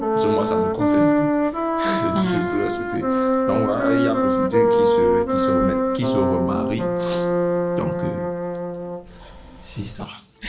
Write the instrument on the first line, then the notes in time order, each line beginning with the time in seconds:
bassoon
0.00 A3
0.78 D4
1.52 E4
2.24 F4
3.00 C4
3.76 C#4
4.12 C4
4.51 A#3
5.25 C4
5.99 C3
6.77 F3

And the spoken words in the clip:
Parce que moi, ça me concerne plus. c'est tout ce que je peux leur souhaiter. Donc voilà, il y a possibilité qu'ils se, se remettent, qu'ils se remarient. Donc, euh, c'est ça.